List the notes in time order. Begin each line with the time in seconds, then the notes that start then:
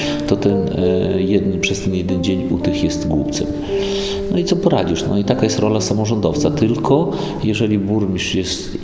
0.00 D4
0.48 A#3
0.78 A3
1.04 G3
2.06 C4
2.60 D4
3.66 G3
5.25 C4
5.75 F#3
6.31 D3
6.83 G3